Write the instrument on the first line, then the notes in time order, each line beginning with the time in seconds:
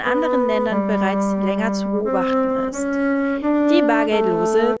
bassoon
0.02 B3
0.69 G3
2.04 C4
2.72 C#4
3.41 D4
4.11 A3